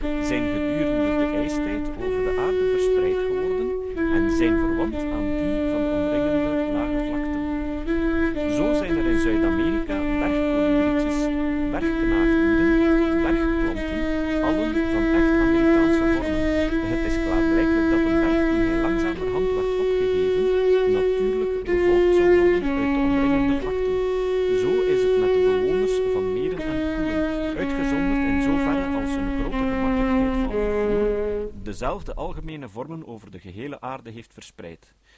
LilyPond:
\new Staff \with { instrumentName = "viola" } { \time 4/4 \tempo 4 = 61 d'2 fis'2 | e'4 d'2. | e'8 d'8 e'4 d'2 | e'2 dis'4 e'4~ |
e'8 dis'8 e'2~ e'8 fis'8~ | fis'2 f'4 cis'4 | fis'2. dis'4 | cis'2 c'4 gis4 | }